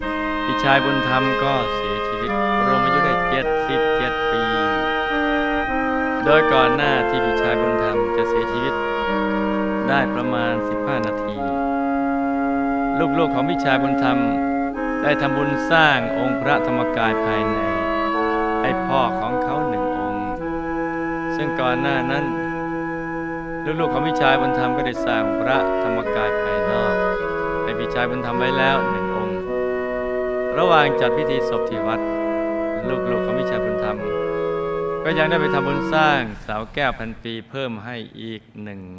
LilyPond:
<<
  \new Staff \with { instrumentName = "flute" } { \time 4/4 \tempo 4 = 53 dis''2 f''4 g''4~ | g''2 f''8 dis''8 cis''4~ | cis''4 c''4 f''2~ | f''4 gis''4 e''2 |
fis''2 gis''2~ | gis''4 fis''4 e''4 dis''4 | cis''2 dis''2 | e''4 dis''4 cis''2 | }
  \new Staff \with { instrumentName = "oboe" } { \time 4/4 c''2 d''4 dis''4~ | dis''4. d''8 c''4 ais'4~ | ais'4 gis'2.~ | gis'2. cis''4~ |
cis''4 b'2.~ | b'2~ b'8 ais'8 b'4~ | b'4 ais'4 b'2~ | b'2. ais'4 | }
  \new Staff \with { instrumentName = "clarinet" } { \time 4/4 dis'4 gis'2 ais'4~ | ais'4 dis'4 f'2 | dis'2 cis'2~ | cis'4 dis'4 cis'8 dis'8 e'4~ |
e'4 dis'4 e'2~ | e'4 dis'4 e'8 fis'8 gis'4~ | gis'4 fis'2. | e'4 fis'4 gis'4 fis'8 e'8 | }
  \new Staff \with { instrumentName = "bassoon" } { \time 4/4 gis2 g8 f8 dis4 | dis'8 d'8 c'8 ais8 a4 ais8 gis8 | g4 gis4 cis2 | cis'4 c'4 cis'8 b8 a8 gis8 |
a8 fis8 b4 e2~ | e4 b4 cis'4 gis8 fis8 | e4 fis4 b,4 ais4 | gis4 fis4 e4 fis4 | }
>>